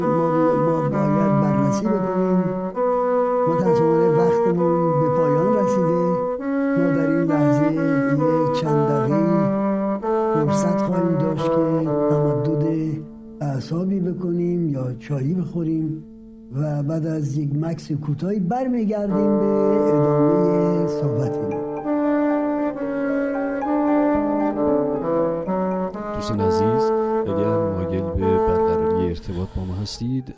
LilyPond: \new Staff \with { instrumentName = "bassoon" } { \time 4/4 \tempo 4 = 66 b4 g4 fis4 b4 | ais4 b2 cis'4 | d'8 cis'8 b8 a8 g4 a8 g8 | fis8 e8 d4 a2~ |
a1~ | a4 d2. | d'4 cis'4 d'4 d8 e8 | fis8 gis8 a4 e4 a4 | }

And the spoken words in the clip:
ما, ما باید بررسی بکنیم. متاسفانه وقتمون به پایان رسیده. ما در این لحظه یه چند دقیقه فرصت خواهیم داشت که تمدد اعصابی بکنیم یا چایی بخوریم و بعد از یک مکس کوتاهی برمیگردیم به ادامه صحبتمون دوستان عزیز اگر مایل به برقراری ارتباط با ما هستید